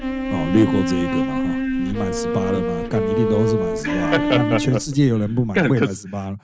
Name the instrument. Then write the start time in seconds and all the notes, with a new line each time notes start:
viola
0.00 C4
1.94 A#3
2.91 A3
3.85 D4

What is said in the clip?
哦，略过这一个嘛，哈，你满十八了吗？干，一定都是满十八。干，全世界有人不满， 未满十八了。